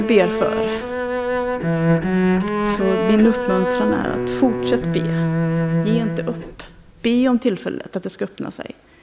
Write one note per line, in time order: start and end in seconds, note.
0.00 0.80 A3
0.80 1.60 B3
1.62 2.02 E3
2.03 2.41 F#3
2.41 2.78 G#3
2.78 3.18 A3
3.21 4.01 B3
4.03 4.80 B2
4.80 6.40 E3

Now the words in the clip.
ber för. Så min uppmuntran är att fortsätt be. Ge inte upp. Be om tillfället att det ska öppna sig.